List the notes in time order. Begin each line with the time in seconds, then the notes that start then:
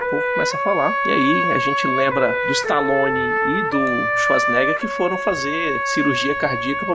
0.00 B4
0.51 C#5
2.10 B4
2.64 A4
3.71 D5
4.80 C#5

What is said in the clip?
povo começa a falar. E aí a gente lembra do Stallone e do Schwarzenegger que foram fazer cirurgia cardíaca para